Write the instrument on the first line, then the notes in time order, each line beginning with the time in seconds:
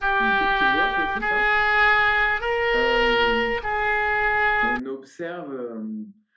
oboe
0.01 G4
1.21 G#4
2.40 A#4
3.63 G#4